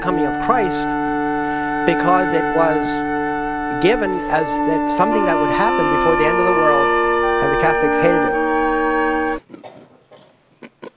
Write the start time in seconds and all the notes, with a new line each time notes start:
0.00 D3 D4 A4 F#5
4.03 A5
4.29 D4
5.08 F4 D5
5.65 C4
6.17 A#3
7.21 G5
7.78 D4
8.30 D#4 C#5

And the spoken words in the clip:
coming of Christ, because it was given as something that would happen before the end of the world, and the Catholics hated it.